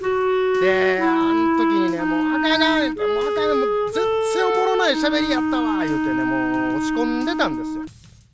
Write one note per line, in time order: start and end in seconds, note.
0.00 0.97 F#4
0.97 1.95 E4
1.95 2.94 D#4
2.95 3.91 G#4
3.91 4.90 A4
4.90 7.85 D#4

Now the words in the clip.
であの時にねもうあかんあかんもうあかんもう全然おもろない喋りやったわ言うてねもう落ち込んでたんですよ、